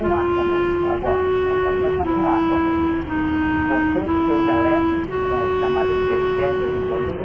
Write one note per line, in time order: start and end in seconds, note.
0.00 1.02 F4
1.02 2.02 F#4
2.02 3.04 E4
3.05 4.04 D#4
4.04 5.06 E4
5.08 7.11 F#4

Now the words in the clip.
um átomo agora. Nós somos um átomo. Com todos os seus elétrons, são os chamados periféricos em todo o